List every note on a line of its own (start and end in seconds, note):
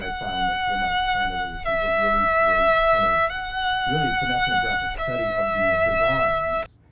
0.00 1.64 F#5
1.64 3.29 E5
3.29 4.96 F#5
4.98 6.65 E5